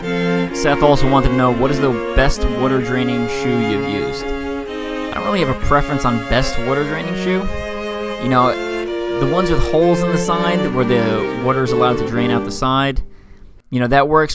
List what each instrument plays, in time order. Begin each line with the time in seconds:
0.00 cello F3, viola C4, violin A4 F5
0.48 cello A#3, viola C#4, violin F4 A#4
0.93 viola D#4, violin F#4 C5
1.19 viola C#4
1.44 cello A3, viola C4, violin F4
1.65 violin C#5
1.77 violin D#5
1.87 cello A#3, viola A#3, violin C#5
2.34 cello G#3, viola C4, violin G#4 D#5
2.81 viola C#4, cello C#4, violin F5
3.26 cello C#3
4.24 cello C#4
4.66 cello C4, viola D#4, violin D#5
5.12 cello G#3, viola G#4, violin C5
5.59 cello C#4, violin C#5 F5
6.31 cello C4
6.52 cello A#3, viola A#4
6.78 cello G#3
7.00 cello F#3, violin D#5
7.45 cello G#3, viola G#4, violin C5
8.38 cello A3, viola F4, violin F5
8.85 cello A#3, violin A#4 D5
9.80 cello F3, violin A4 C5
10.24 cello F#3, viola D4, violin D5
10.72 cello G3, violin G4 A#4
11.16 cello C3, viola D#4
11.42 viola C4
11.63 cello D3, viola A3, violin F#4 A4
11.88 viola A#3
12.02 viola C4
12.12 cello G2, viola A#3, violin D4 G4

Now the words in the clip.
Seth also wanted to know what is the best water draining shoe you've used. I don't really have a preference on best water draining shoe. You know, the ones with holes in the side where the water is allowed to drain out the side, you know, that works.